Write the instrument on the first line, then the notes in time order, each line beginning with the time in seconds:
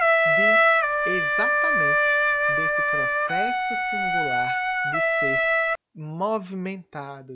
trumpet
0.00 E5
0.81 D5
3.28 F#5
4.93 E5